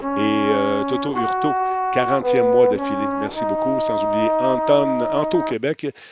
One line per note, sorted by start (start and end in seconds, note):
0.00 1.11 C#4
1.14 2.20 F#4
2.20 2.75 B3
2.75 3.31 C#4
3.31 5.53 D#4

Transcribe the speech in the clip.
et euh, Toto Hurto, 40e mois d'affilée. Merci beaucoup. Sans oublier Anton, Anto Québec